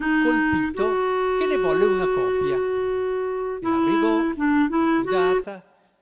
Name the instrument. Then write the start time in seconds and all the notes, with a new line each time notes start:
clarinet
0.00 D#4
0.74 F#4
3.61 E4
4.36 D4
4.69 E4
5.04 F#4